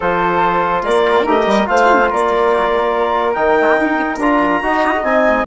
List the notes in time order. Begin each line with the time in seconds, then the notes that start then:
0.00 F3 F4 A4 C5
0.84 A#3 A#4 D5
1.25 A3 G4 D#5
1.46 G3
1.66 A3 F4 C5 F5
2.10 A#3 A#4 D5
3.33 D#3 D#4 G5
3.79 D#4
4.18 D4 F4 A#5
4.62 D#4 F#4 D#5
5.03 C4 D#4 G#5